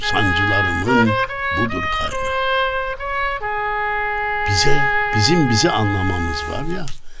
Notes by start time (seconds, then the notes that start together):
0.01 G#4
0.85 A#4
1.05 C5
1.28 C#5
1.68 D#5
2.11 C5
2.99 C#5
3.40 G#4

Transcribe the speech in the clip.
sancılarımın budur kaynağı. Bize, bizim bizi anlamamız var ya,